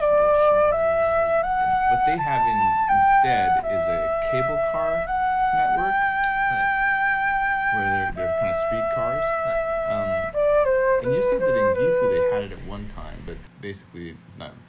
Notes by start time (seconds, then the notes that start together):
0.00 D5
0.71 E5
1.43 F#5
2.17 A5
2.88 G5
3.24 F#5
3.62 E5
5.06 F#5
5.76 G5
8.15 E5
10.33 D5
10.65 C5
11.03 B4
11.39 C5
11.73 B4